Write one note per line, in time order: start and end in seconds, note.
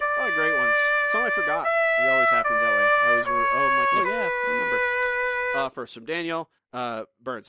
0.00 1.61 D5
1.63 2.43 E5
2.43 3.24 D5
3.25 4.04 C#5
4.04 5.66 B4